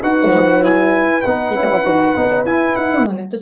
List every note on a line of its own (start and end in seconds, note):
0.00 0.61 D#4
0.00 0.60 F#4
0.00 3.06 B4
0.00 0.64 F#5
0.60 1.21 E4
0.60 1.23 E4
0.60 1.21 G#5
1.21 1.55 B3
1.21 1.55 D#4
1.21 2.43 F#5
1.55 1.84 C#4
1.55 1.85 E4
1.84 2.14 D#4
1.84 2.15 F#4
2.15 2.45 B3
2.15 2.46 D#4
2.45 2.75 E4
2.45 3.06 E4
2.45 2.75 G#5
2.75 3.06 D#4
2.75 3.06 F#5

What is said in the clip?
お墓が。聞いたことない、それは。そうなんです。